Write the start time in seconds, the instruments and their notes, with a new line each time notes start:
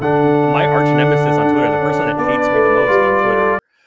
0.00 tuba D3, trombone D4, horn A4, trumpet F#5
1.42 tuba D4
1.78 tuba C#4
2.17 tuba B3, horn B4, trumpet D5
2.52 tuba A3
2.87 tuba G3, trombone F4
3.23 horn A4